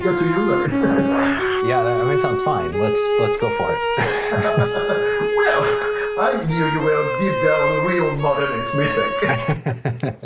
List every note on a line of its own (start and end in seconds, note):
0.00 0.68 F4
0.70 1.38 C#4
1.38 2.72 F#4
2.72 3.40 G#4
3.40 4.05 A#4
4.05 6.43 G#4
6.48 6.79 A#4
6.79 8.16 C5
8.18 9.55 C#5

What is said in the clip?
familiar to you? yeah, I mean, it sounds fine. Let's let's go for it. well, I knew you were deep down a real modernist, methinks.